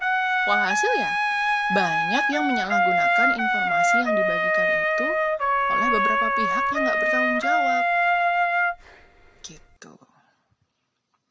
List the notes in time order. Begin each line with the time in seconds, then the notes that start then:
0.00 F#5
0.67 G#5
2.32 F#5
2.69 F5
3.38 F#5
3.70 F5
4.05 D#5
5.39 C#5
6.74 D#5
7.42 F5